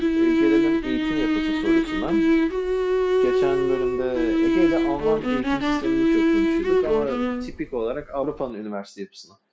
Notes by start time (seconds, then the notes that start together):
0.00 E4
0.82 D#4
1.64 E4
1.85 D#4
2.09 E4
2.50 F#4
4.15 E4
4.99 A3
5.23 B3
5.43 C#4
5.60 D4
5.84 E4
6.63 F#4
6.86 A3
7.08 B3